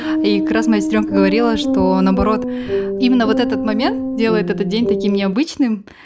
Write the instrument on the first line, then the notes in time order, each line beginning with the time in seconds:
tuba
0.00 D#4
1.10 D4
1.62 C4
2.13 B3
2.67 G3
3.24 C4
4.27 F3
4.83 G3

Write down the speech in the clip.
И как раз моя сестренка говорила, что наоборот, именно вот этот момент делает этот день таким необычным,